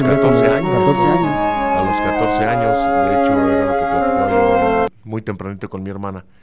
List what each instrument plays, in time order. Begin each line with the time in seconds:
0.00 bassoon C#4, horn G#4, viola C#5, flute E5
0.60 bassoon F#3, horn F#4, flute A#5
0.91 horn F4
1.21 bassoon G#3, horn D#4, flute G#5
1.53 horn C#4
1.84 horn D#4, viola C5
2.14 flute F#5
2.44 bassoon C#3, horn C#4, viola G#4, flute F5
3.07 bassoon C#4
3.35 flute D#5
3.68 flute F5
3.99 bassoon C4
4.27 bassoon A#3, horn C4, viola C5
4.59 bassoon A3